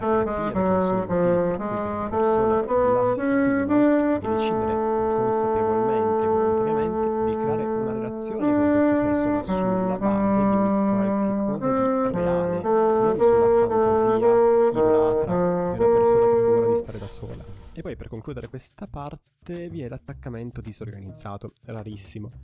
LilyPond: \new Staff \with { instrumentName = "bassoon" } { \time 4/4 \tempo 4 = 114 a8 gis8 fis4 f4 gis4 | a4 b4 cis'4 d'4 | a1~ | a1 |
d'2 fis4 g4~ | g2 c'4 f4 | a4 ais4 a4 ais4 | dis4 f4 ais2 | }